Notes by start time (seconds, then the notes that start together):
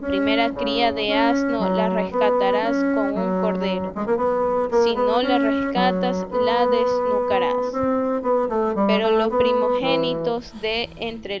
0.00 C#4
0.54 C#3
1.07 C#4
1.59 F#3
2.10 B3
2.61 C#4
3.14 F#3
3.94 G#3
4.06 A#3
4.16 B3
4.71 A#3
4.94 B3
5.22 C#4
5.75 F#3
6.31 B3
7.71 C4
8.22 B3
8.49 A3
8.74 G3
9.02 A3
9.29 B3
9.81 E3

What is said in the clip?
primera cría de asno la rescatarás con un cordero. Si no la rescatas, la desnucarás. Pero los primogénitos de entre